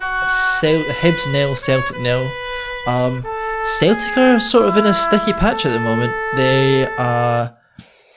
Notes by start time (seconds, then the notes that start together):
0.00 F#4
0.63 B4
1.61 C#5
1.92 B4
3.23 A4
3.86 G#4
4.54 E4
5.49 A4